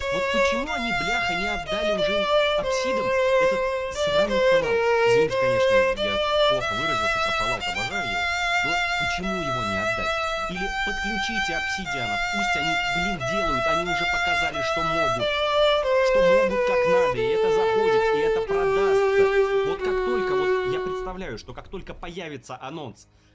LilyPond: \new Staff \with { instrumentName = "violin" } { \time 4/4 \tempo 4 = 91 cis''4 f''4. dis''8 d''4 | c''2 d''8 c''8 ais'4 | c''4 d''4 e''4. f''16 g''16 | f''2 e''2 |
g''2 f''2 | e''4 f''4 e''4 d''4 | c''4 b'4 a'2 | g'2 fis'2 | }